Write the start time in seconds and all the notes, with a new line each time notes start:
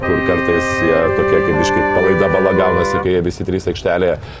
0.00 C4 G4 C5 D#5
1.02 G3 D5
1.51 D4
2.02 G4 B4
2.53 F4